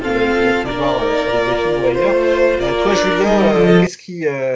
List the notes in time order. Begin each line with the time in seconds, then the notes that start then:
0.00 C4 F4 A4 F5
0.65 A#3 D4 A#4 D5
0.97 D#4
1.29 F4
1.93 A3 C5
2.58 A#3 A#4 D5
2.93 D4
3.24 G3 D#4 D#5
3.54 F3 F4 A4